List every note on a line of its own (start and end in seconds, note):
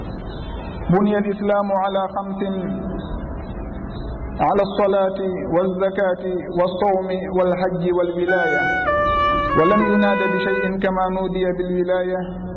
0.00 8.21 E5
8.26 8.86 F#5
8.86 9.49 D5
9.49 9.80 C#5
9.80 10.74 B4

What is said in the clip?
buniya l islamu ala hamsin ala lsolati walzakati walsawmi walhajji walwilaya ولم يناد بشيء كما نودي بالولاية